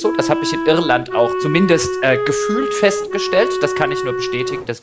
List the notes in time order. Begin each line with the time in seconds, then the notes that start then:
0.00 E4
1.07 F#4
2.06 G#4
3.07 F#4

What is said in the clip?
so. Das habe ich in Irland auch zumindest äh, gefühlt festgestellt. Das kann ich nur bestätigen, dass